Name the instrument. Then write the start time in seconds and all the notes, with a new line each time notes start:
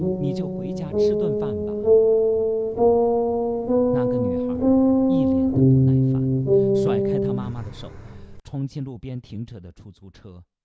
tuba
0.00 F#3
0.91 G#3
1.83 A3
2.77 A#3
3.67 B3
4.61 C4
5.55 C3
6.46 G3